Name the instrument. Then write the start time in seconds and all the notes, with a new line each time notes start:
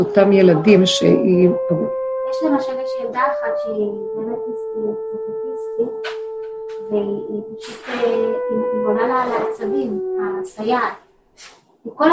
horn
0.00 G#4
0.65 C#5
1.31 C5
3.18 D5
3.82 A4
7.97 B4
9.26 A4
9.59 G4
9.87 F#4